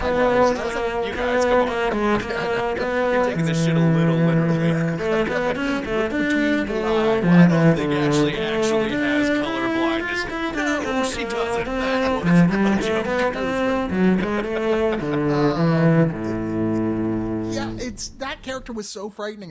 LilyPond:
\new Staff \with { instrumentName = "cello" } { \time 4/4 \tempo 4 = 108 b4 ais4 b4 ais8 gis8 | ais4 b4 e2~ | e4 a8 b8 cis'8 a8 d'4 | a4 f8 e8 d4 a4 |
d'4 e'4 f'8 e'8 d'8 c'8 | ais4 c'4 f8 g8 a8 b8 | c'4 fis8 gis8 a4 d4 | e4 a,2. | }